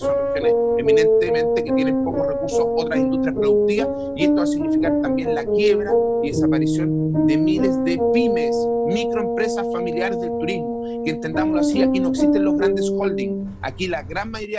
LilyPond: \new Staff \with { instrumentName = "tuba" } { \time 4/4 \tempo 4 = 143 cis'4 ais4 a4 ais4 | c'4 cis'4 ais4 c'4 | gis4 cis'4 d'4 dis'8 d'8 | c'8 ais8 gis4 ais4 dis4~ |
dis4 dis'4 c'4 ais4~ | ais1~ | ais2. dis'8 d'8 | c'4 d'4 g2 | }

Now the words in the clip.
son regiones eminentemente que tienen pocos recursos, otras industrias productivas, y esto va a significar también la quiebra y desaparición de miles de pymes, microempresas familiares del turismo, que entendámoslo así, aquí no existen los grandes holdings, aquí la gran mayoría